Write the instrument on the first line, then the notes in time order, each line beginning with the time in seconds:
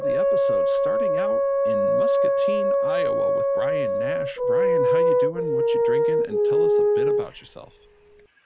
horn
0.00 C#5
4.36 B4
5.34 A#4
6.29 G#4